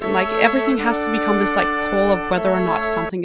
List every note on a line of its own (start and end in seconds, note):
0.00 0.76 A3
0.00 3.09 A4
0.00 0.77 C#5
0.00 0.76 E5
0.76 2.32 D4
0.76 2.34 D5
0.76 2.32 F#5
2.34 3.09 A3
2.34 3.09 C#5
2.34 3.09 E5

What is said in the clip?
and, like everything has to become this like pull of whether or not something